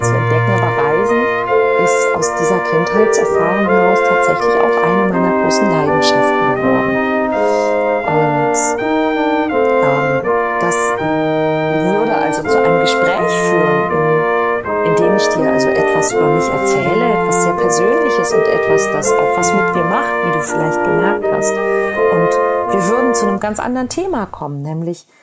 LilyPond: <<
  \new Staff \with { instrumentName = "trumpet" } { \time 4/4 \tempo 4 = 82 d''4. dis''8 f''4 d''4~ | d''8 dis''8 f''4 d''4 c''4 | d''4 dis''4 f''2 | g''4 f''4 d''4 g''4~ |
g''4 f''4 dis''4 d''4 | c''8 d''8 dis''4 f''2 | d''4 dis''4 f''4 d''4 | ais'4 dis''2 d''4 | }
  \new Staff \with { instrumentName = "horn" } { \time 4/4 ais'2 c''4 ais'4~ | ais'4 c''4 ais'4 g'4~ | g'2 c''4 ais'4~ | ais'4 c''4 ais'2~ |
ais'4 c''4 a'4 ais'4 | gis'4 g'4 f'8 g'8 a'4 | ais'2 c''8 a'8 ais'4 | f'4 ais'4 c''4 ais'4 | }
  \new Staff \with { instrumentName = "trombone" } { \time 4/4 f'1 | g'4 f'2 dis'4 | d'4 c'8 dis'4. d'4 | dis'8 d'8 c'4 f'4 dis'4~ |
dis'8 d'8 c'4 f'2 | dis'4. d'8 c'4 f'4~ | f'4 g'4 f'2 | d'4 dis'8 g'8 f'2 | }
  \new Staff \with { instrumentName = "tuba" } { \time 4/4 ais,4 ais4 a4 ais4 | a8 g8 a4 ais4 c'4 | b4 c'4 gis4 ais4 | dis'4 a4 ais4 dis4 |
dis'4 a4 f4 ais4 | gis8 ais8 c'8 ais8 a8 g8 f4 | ais4 a8 g8 a8 f8 ais4~ | ais8 gis8 g4 a4 ais4 | }
>>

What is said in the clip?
zu entdecken. Aber Reisen ist aus dieser Kindheitserfahrung heraus tatsächlich auch eine meiner großen Leidenschaften geworden. Und ähm, das würde also zu einem Gespräch führen in indem ich dir also etwas über mich erzähle, etwas sehr Persönliches und etwas, das auch was mit mir macht, wie du vielleicht gemerkt hast. Und wir würden zu einem ganz anderen Thema kommen, nämlich